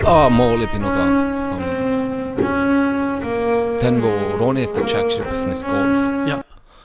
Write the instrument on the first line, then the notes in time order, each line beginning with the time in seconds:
double bass
0.02 D#4
0.80 C#4
1.58 C4
2.41 C#4
3.22 A#3
3.97 G#3
4.81 A#3
5.24 C4
5.62 C#4